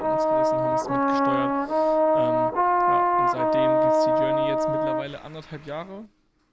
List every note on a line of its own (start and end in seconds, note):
0.00 0.85 D#4
0.87 1.68 C#4
1.68 2.52 D#4
2.55 3.36 F4
3.36 5.06 D#4